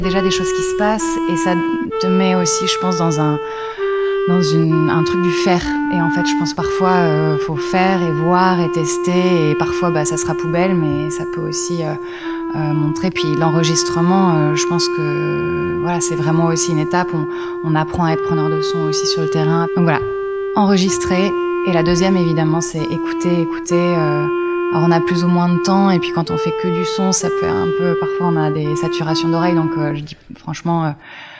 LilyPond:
\new Staff \with { instrumentName = "clarinet" } { \time 4/4 \tempo 4 = 64 fis'4 e'4 a'2 | g'4 f'4 d'4 g'4 | f'1~ | f'4 e'4 f'2~ |
f'2.~ f'16 g'8.~ | g'2~ g'16 f'4.~ f'16~ | f'16 e'4 f'2~ f'8. | a'4 g'4. f'8 e'4 | }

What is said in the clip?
déjà des choses qui se passent et ça te met aussi, je pense, dans un dans une, un truc du faire. Et en fait, je pense parfois, euh, faut faire et voir et tester. Et parfois, bah, ça sera poubelle, mais ça peut aussi euh, euh, montrer. Puis l'enregistrement, euh, je pense que voilà, c'est vraiment aussi une étape. On, on apprend à être preneur de son aussi sur le terrain. Donc voilà, enregistrer. Et la deuxième, évidemment, c'est écouter, écouter. Euh, alors on a plus ou moins de temps et puis quand on fait que du son, ça peut un peu parfois on a des saturations d'oreilles. Donc euh, je dis franchement